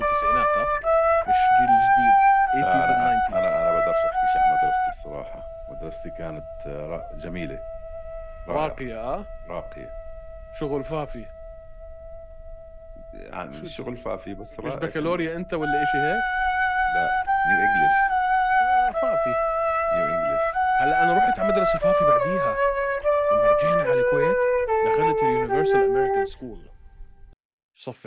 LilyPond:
\new Staff \with { instrumentName = "flute" } { \time 4/4 \tempo 4 = 73 d''4 e''8 fis''8 g''4 fis''4 | e''4 fis''4 e''2~ | e''1~ | e''1~ |
e''2. fis''4~ | fis''4 g''4 fis''4 e''4~ | e''4 fis''4 e''8 d''8 cis''4 | d''4 b'4 a'4 g'4 | }